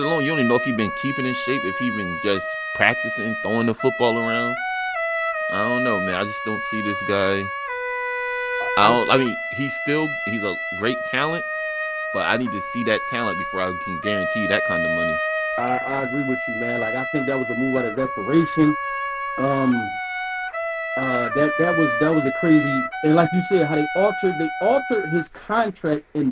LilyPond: \new Staff \with { instrumentName = "trumpet" } { \time 4/4 \tempo 4 = 76 dis''4 cis''2 dis''4~ | dis''8. e''4 fis''8 e''8 dis''4 cis''16~ | cis''4.~ cis''16 b'2 e''16~ | e''4.~ e''16 dis''2 cis''16~ |
cis''4.~ cis''16 dis''2 e''16~ | e''2~ e''8. cis''4~ cis''16~ | cis''4 fis''4 e''4 d''4 | e''4 fis''2. | }